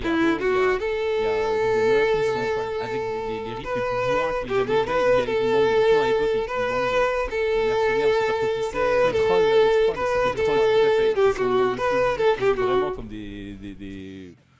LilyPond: \new Staff \with { instrumentName = "violin" } { \time 4/4 \tempo 4 = 148 e'4 fis'4 a'2~ | a'1~ | a'4 b'2 g'8 a'8 | b'4 a'2. |
b'2 a'2~ | a'4. b'4 a'4.~ | a'8 b'4 a'2 g'8 | fis'4 b'4 a'8 g'8 fis'4 | }